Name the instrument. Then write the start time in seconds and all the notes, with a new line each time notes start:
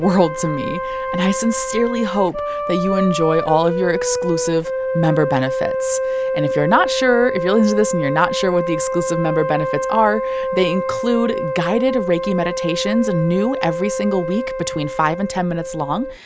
flute
0.00 C5
2.33 D5
3.46 B4
4.63 C5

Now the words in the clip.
world to me, and I sincerely hope that you enjoy all of your exclusive member benefits. And if you're not sure, if you're listening to this and you're not sure what the exclusive member benefits are, they include guided Reiki meditations, new every single week between 5 and 10 minutes long,